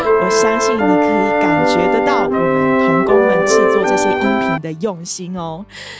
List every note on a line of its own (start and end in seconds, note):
0.00 0.79 A3
0.00 0.76 E4
0.00 1.56 A4
0.00 0.78 C5
0.78 1.55 D4
0.78 2.29 D4
0.78 2.30 F5
1.56 2.29 B3
1.56 4.58 G4
2.29 3.05 C4
2.29 3.08 E5
3.07 3.45 G3
3.07 3.46 B3
3.07 3.83 D5
3.46 3.85 A3
3.46 3.80 C4
3.80 4.21 B3
3.80 4.18 D4
3.80 4.58 G5
4.21 4.58 C4
4.21 4.58 E4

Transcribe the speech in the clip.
我相信你可以感觉得到我们同工们制作这些音频的用心哦。